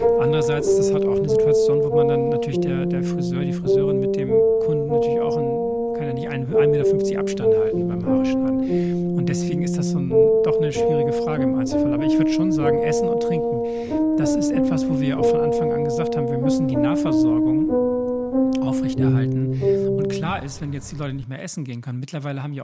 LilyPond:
\new Staff \with { instrumentName = "tuba" } { \time 4/4 \tempo 4 = 95 ais4 g4 a4 ais4 | f4.~ f16 g4 a4 ais16~ | ais2~ ais16 a8 g4 a16~ | a16 f8 c'4 f2~ f16 |
a4 ais4 c'8 d'8 dis'4 | ais2 dis'8 d'8 c'4 | ais2 c'8 d'8 dis'4 | b4 c'4 c4 g4 | }